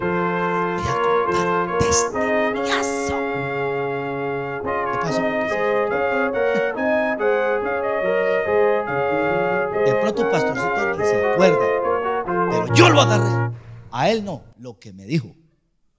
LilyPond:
<<
  \new Staff \with { instrumentName = "trumpet" } { \time 4/4 \tempo 4 = 142 c''2 cis''4 c''4 | cis''4 dis''4 f''2~ | f''2. dis''8 cis''8 | dis''2 f''4 fis''4 |
gis''4 fis''4 f''8 dis''4.~ | dis''4 f''2 dis''4 | fis''4 f''4 dis''4 f''8 dis''8 | cis''4 c''4 ais'2 | }
  \new Staff \with { instrumentName = "horn" } { \time 4/4 a'2 ais'4 a'4 | ais'4 gis'2.~ | gis'1~ | gis'4 c''4 cis''2 |
dis''4 c''4 cis''2 | c''4 cis''2 c''4 | ais'4 gis'8 ais'8 c''2~ | c''8 ais'8 a'4 f'2 | }
  \new Staff \with { instrumentName = "trombone" } { \time 4/4 f'1~ | f'4 dis'4 cis'2~ | cis'2. f'4 | dis'4 gis'2 ais'4 |
dis'4 gis'2 ais'4 | gis'1 | cis'8 dis'8 f'8 g'8 gis'8 fis'8 f'4~ | f'8 fis'8 f'8 dis'8 cis'2 | }
  \new Staff \with { instrumentName = "tuba" } { \time 4/4 f2 ais4 f4 | ais4 c'4 cis'2 | cis2. cis'4 | c'4 gis4 cis'8 c'8 ais4 |
c'4 gis4 cis'4 fis4 | gis4 cis8 dis8 f8 fis8 gis4 | ais8 c'8 cis'4 gis4 a4 | ais4 f4 ais,2 | }
>>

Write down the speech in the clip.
Y les voy a contar un testimoniazo. ¿Qué pasó? ¿Por qué se asustó? De pronto pastorcito ni se acuerda, pero yo lo agarré. A él no, lo que me dijo.